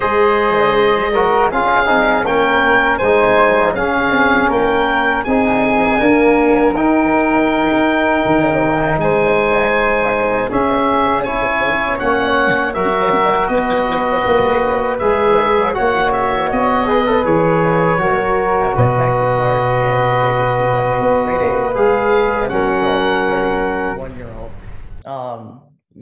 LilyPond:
<<
  \new Staff \with { instrumentName = "oboe" } { \time 4/4 \tempo 4 = 80 dis''2 f''4 g''4 | gis''4 f''4 g''4 gis''4~ | gis''4 g''2. | gis''2 e''4 gis''4 |
fis''4 e''4 dis''2 | e''4 fis''8 e''8 dis''4 cis''4~ | cis''4 dis''2.~ | dis''4 f''4 fis''2 | }
  \new Staff \with { instrumentName = "flute" } { \time 4/4 c''4. ais'8 gis'4 ais'4 | c''4 gis'4 ais'4 gis'4 | ais'1 | c''2 gis'4 cis''4~ |
cis''4 ais'4 b'2~ | b'4 cis''4. b'4. | ais'4 b'2.~ | b'2 ais'2 | }
  \new Staff \with { instrumentName = "trombone" } { \time 4/4 gis'4. fis'8 f'8 dis'8 cis'4 | dis'4 cis'2 dis'4 | ais4 dis'2.~ | dis'2 cis'4 e'4 |
cis'4 fis'2. | gis'4 fis'4. gis'16 a'16 gis'4 | fis'1~ | fis'4 gis'4 cis'2 | }
  \new Staff \with { instrumentName = "tuba" } { \time 4/4 gis2 cis'8 c'8 ais4 | gis4 cis'8 c'8 ais4 c'4 | d'4 dis'2 dis4 | gis2 cis'2 |
ais4 fis4 b4 ais4 | gis4 ais4 b4 e4 | fis4 b,2. | b8 ais8 gis4 fis2 | }
>>